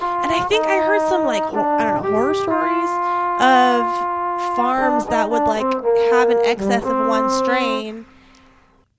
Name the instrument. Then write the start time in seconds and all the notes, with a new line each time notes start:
trombone
0.00 F4
0.52 D#4
1.54 D4
2.03 G4
2.50 F4
4.79 D4
5.08 D#4
5.30 D4
5.58 C4
5.81 A#3
6.56 G3
6.83 C4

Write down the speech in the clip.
And I think I heard some like hor- I don't know horror stories of farms that would like have an excess of one strain